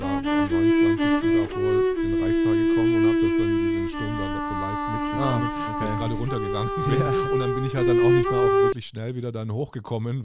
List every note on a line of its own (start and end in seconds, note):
0.00 0.23 C#4
0.23 0.48 D4
0.50 0.97 E4
0.97 1.21 D4
1.21 1.46 E4
1.51 1.95 F#4
1.95 3.92 E4
3.92 6.26 D4
6.27 7.74 G4
7.77 8.24 F4
8.24 8.73 G4